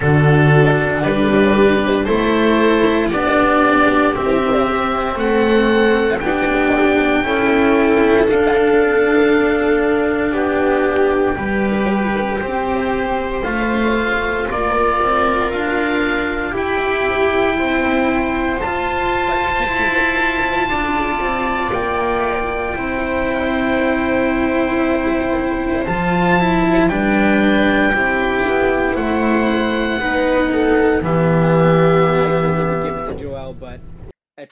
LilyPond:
<<
  \new Staff \with { instrumentName = "oboe" } { \time 4/4 \tempo 4 = 58 a'4 b'4 c''4 d''4 | e''4 fis''4 g''2 | f''2 g''2~ | g''4 f''4 d''4 f''4 |
g''2 a''2~ | a''4 g''2.~ | g''4 a''4 g''2 | fis''2 e''2 | }
  \new Staff \with { instrumentName = "viola" } { \time 4/4 fis'4 g'4 a'4 g'4~ | g'4 a'4 g'4 a'4~ | a'2 g'4 b'4 | c''2 ais'2 |
g'4 c''2. | d''2 c''2~ | c''2 b'4 g'4 | c''4 b'8 a'8 g'2 | }
  \new Staff \with { instrumentName = "cello" } { \time 4/4 d'2 e'4 d'4 | c'2 d'4 e'4 | d'2. g'4~ | g'4 f'2. |
e'2 f'2~ | f'2 e'2~ | e'4 f'8 e'8 d'4 e'4~ | e'4 dis'4 b2 | }
  \new Staff \with { instrumentName = "double bass" } { \time 4/4 d4 g4 a4 b4 | c'4 a4 b4 cis'4 | d'2 b4 g4 | c'4 a4 ais8 c'8 d'4 |
e'4 c'4 f'4 e'4 | d'8 c'8 ais4 c'2~ | c'4 f4 g4 c'8 b8 | a4 b4 e2 | }
>>